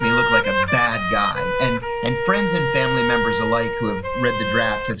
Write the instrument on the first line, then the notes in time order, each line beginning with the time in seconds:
oboe
0.00 A#4
0.43 C5
0.67 D5
0.90 D#5
1.35 B4
1.81 A#4
4.03 C5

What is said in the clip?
me look like a bad guy. And and friends and family members alike who have read the draft have